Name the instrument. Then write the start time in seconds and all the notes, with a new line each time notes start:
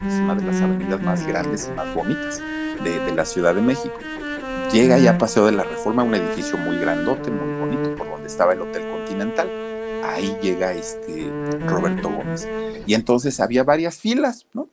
cello
0.00 G3
0.40 F#3
0.82 G3
1.01 F3
1.19 D#3
1.39 D3
1.61 C3
1.78 C4
2.00 D4
2.38 D#4
2.77 C4
3.20 A#3
4.01 D#4
4.20 D4
4.40 C4
4.82 F3
5.20 A#3
6.01 A3
6.38 D4
7.17 D3
8.00 A3
11.21 D3
11.61 E3
11.77 F#3
11.99 G#3
12.23 E3
12.39 A3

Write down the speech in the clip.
Que es una de las avenidas más grandes y más bonitas de, la Ciudad de México. Llega ya a Paseo de la Reforma, un edificio muy grandote, muy bonito, por donde estaba el Hotel Continental. Ahí llega este Roberto Gómez. Y entonces había varias filas, ¿no?